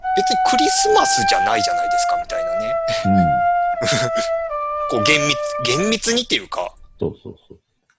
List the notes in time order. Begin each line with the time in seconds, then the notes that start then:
0.00 F#5
0.75 G5
1.49 F5
2.28 E5
3.03 F5
3.75 E5
4.49 D5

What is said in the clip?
別にクリスマスじゃないじゃないですか、みたいなね。うん。こう、厳密、厳密にっていうか、そうそうそう。